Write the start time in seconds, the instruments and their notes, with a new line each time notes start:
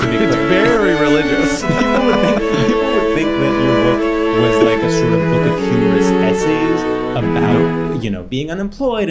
0.00 cello C#4, viola E4, violin A4 E5
0.78 viola D4, cello D4, violin F#5
1.18 viola C#4
1.59 cello G#3, viola B3, violin B4 E5
1.99 violin D5
2.37 cello A3, viola E4, violin A4 C#5
3.20 cello G#3, violin B4 D5
3.98 cello A3, violin A4 C#5
4.81 cello E3, violin B4
5.18 violin G#4
5.40 viola D4
5.57 cello F#3, viola C#4, violin A4
6.38 cello B2, viola D#4, violin F#4
7.19 cello E3, viola B3, violin E4 G#4